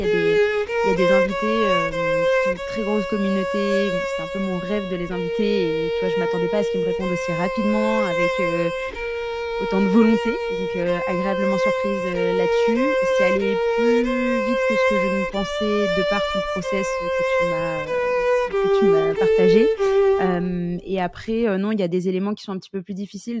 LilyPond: \new Staff \with { instrumentName = "violin" } { \time 4/4 \tempo 4 = 94 gis'4 ais'8 c''8 cis''4 c''4 | cis''1 | ais'2. c''4~ | c''2 ais'2~ |
ais'4 c''2 ais'4 | c''4 ais'4 c''2 | d''2 c''2 | b'4 g'4 a'4 g'4 | }